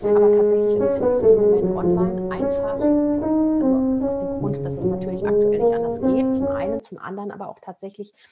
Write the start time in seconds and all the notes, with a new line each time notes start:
0.02 G#3
0.79 C#4
1.01 B3
1.21 A3
1.36 G#3
1.61 F#3
1.82 F3
1.98 F#3
2.39 C#4
2.80 D4
3.21 D#4
3.61 C4
4.01 C#4
4.40 C#3
4.82 F#3
5.21 G#3
5.59 A#3
6.02 C4
6.39 C#4